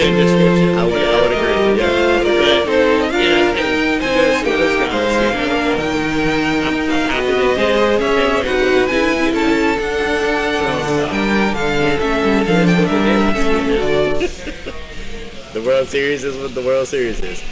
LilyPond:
<<
  \new Staff \with { instrumentName = "violin" } { \time 4/4 \tempo 4 = 135 c''2 d''4 dis''4 | f''4 d''4 c''8. dis''16 f''4 | g''4 gis''4 g''4 f''4~ | f''4 g''2~ g''8 f''8 |
dis''2 e''4 fis''4 | gis''4 a''4 fis''2~ | fis''4 g''4 f''4 e''4 | f''8 g''8 e''2 d''4 | }
  \new Staff \with { instrumentName = "violin" } { \time 4/4 a'2 ais'2 | c''4 ais'4 a'4 ais'4~ | ais'4 c''4 g'4 c''4 | ais'1 |
b'4 c''4 cis''4 b'4~ | b'4 a'2.~ | a'4 ais'4 a'2~ | a'4 ais'4 a'2 | }
  \new Staff \with { instrumentName = "viola" } { \time 4/4 f'2. g'4 | f'2 dis'4 f'4 | dis'1 | d'4 dis'2. |
fis'4 gis'2 fis'4 | e'2 d'2~ | d'2. cis'4 | d'2 cis'4 fis'4 | }
  \new Staff \with { instrumentName = "cello" } { \time 4/4 f2 ais4 a8 g8 | a4 ais4 c'4 d'4 | dis'4 c'4 ais4 gis4 | ais4 dis2 dis'4 |
b4 gis4 cis'4 dis'4 | e'4 cis'4 d'2 | d4 g4 d4 a8 g8 | f4 g4 a4 d4 | }
>>